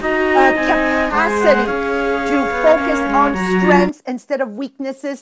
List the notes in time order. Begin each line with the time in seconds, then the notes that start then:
0.00 D#4 F#4 D#5 A#5
0.54 C4 D#4 G#5
1.11 G#3 G#4 C5 F#5
1.25 G#5
1.40 F#5
1.66 C#4 C#5 F5
2.50 B3
2.75 A#3 C#4
3.07 G#3
3.33 F#3 F#4 A#5
3.61 F4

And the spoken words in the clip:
uh, capacity to focus on strengths instead of weaknesses.